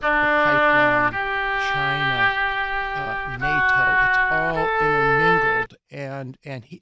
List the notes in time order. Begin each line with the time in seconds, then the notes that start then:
0.02 D4
1.11 G4
3.40 F#4
4.55 A4